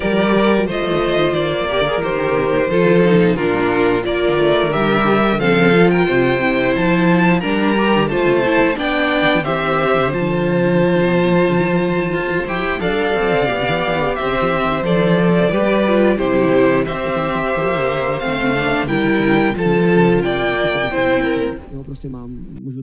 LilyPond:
<<
  \new Staff \with { instrumentName = "violin" } { \time 4/4 \tempo 4 = 89 d''4 dis''4 d''4 c''4~ | c''4 ais'4 d''4 e''4 | f''8. g''4~ g''16 a''4 ais''4 | a''4 g''4 e''4 a''4~ |
a''2~ a''8 g''8 f''4~ | f''4 e''4 d''2 | c''4 e''2 f''4 | g''4 a''4 g''2 | }
  \new Staff \with { instrumentName = "violin" } { \time 4/4 ais'4 c''4. ais'4. | a'4 f'4 ais'2 | a'8. ais'16 c''2 ais'4 | c''4 d''4 c''2~ |
c''2. d''4~ | d''4 c''2 b'4 | g'4 c''2. | ais'4 a'4 d''4 c''8 ais'8 | }
  \new Staff \with { instrumentName = "viola" } { \time 4/4 g'4 f'4. g'16 gis'16 g'4 | f'8 dis'8 d'4 f'4 g'4 | c'8 f'4 e'4. d'8 g'8 | f'8 e'8 d'4 g'4 f'4~ |
f'2~ f'8 g'8 a'4 | g'2 a'4 g'8 f'8 | e'4 g'2 c'8 d'8 | e'4 f'2 e'4 | }
  \new Staff \with { instrumentName = "cello" } { \time 4/4 g4 a4 ais4 dis4 | f4 ais,4 ais8 a8 g4 | f4 c4 f4 g4 | a4 b4 c'4 f4~ |
f2 f'8 e'8 d'8 c'8 | b4 c'4 f4 g4 | c4 c'4 ais4 a4 | g4 f4 ais4 c'4 | }
>>